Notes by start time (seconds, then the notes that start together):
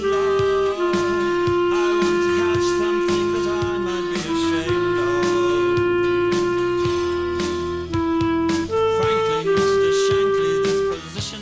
0.00 G4
0.76 F4
4.24 E4
4.63 F4
7.89 E4
8.68 A4
9.43 G4